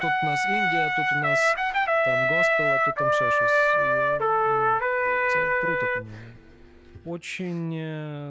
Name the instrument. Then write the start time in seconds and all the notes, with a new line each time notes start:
trumpet
0.00 F#5
1.23 E5
1.57 F#5
1.73 G5
1.87 E5
2.96 D5
4.20 A4
4.80 B4